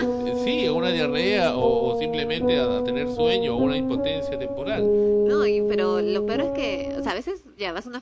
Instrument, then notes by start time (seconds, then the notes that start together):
tuba
0.00 B3
1.60 A#3
2.40 B3
3.16 A#3
3.57 C4
3.95 C#4
4.76 G#3
6.33 C#4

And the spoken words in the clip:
Sí, a una diarrea o, o simplemente a, a tener sueño o una impotencia temporal. No, y, pero lo peor es que, o sea, a veces ya vas a una